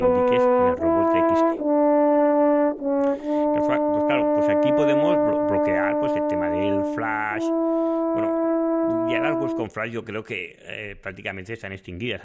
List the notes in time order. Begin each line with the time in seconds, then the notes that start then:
0.00 B3
0.78 E4
1.58 D4
2.78 C#4
3.18 D4
7.30 E4